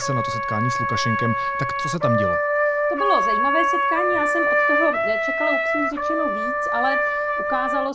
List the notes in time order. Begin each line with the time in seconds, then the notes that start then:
0.00 C#5
2.00 D5
2.97 C#5
3.95 D5
4.93 E5
5.96 D5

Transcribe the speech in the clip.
se na to setkání s Lukašenkem. Tak co se tam dělo? To bylo zajímavé setkání, já jsem od toho čekala upřímně řečeno víc, ale ukázalo